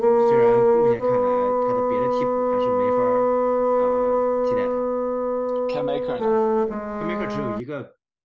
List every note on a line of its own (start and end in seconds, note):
0.00 0.95 A#3
0.98 6.18 B3
6.18 6.66 A3
6.69 7.60 G#3